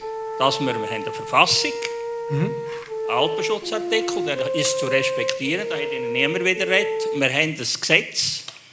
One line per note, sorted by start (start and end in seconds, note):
0.00 1.43 A4
1.44 2.87 A#4
2.87 3.59 A4
3.62 4.33 F4
4.33 5.41 C5
5.43 6.51 A#4
6.52 7.23 A4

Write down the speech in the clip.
dass wir, wir haben eine Verfassung, mhm. einen Alpenschutzartikel, der ist zu respektieren, da hat Ihnen niemand wieder redet. Wir haben ein Gesetz,